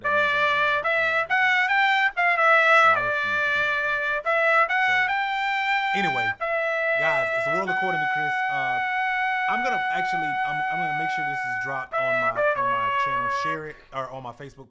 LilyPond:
\new Staff \with { instrumentName = "trumpet" } { \time 4/4 \tempo 4 = 141 d''2 e''4 fis''4 | g''4 f''8 e''4. d''4~ | d''2 e''4 fis''4 | g''2. e''4~ |
e''2 fis''2~ | fis''1~ | fis''1 | e''4 d''8 cis''2~ cis''8 | }